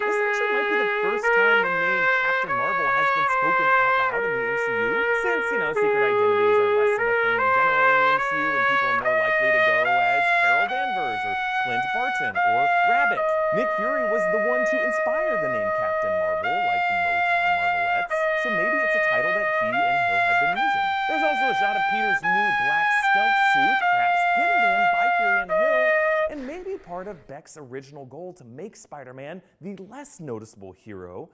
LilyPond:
\new Staff \with { instrumentName = "trumpet" } { \time 4/4 \tempo 4 = 73 gis'4. ais'8 c''4 cis''4 | c''4 ais'2 gis'4~ | gis'8 ais'8 c''4 cis''4 dis''4 | f''4 fis''2 f''4 |
dis''1 | f''2 dis''2 | f''4 g''2 gis''4 | g''4 f''2 dis''4 | }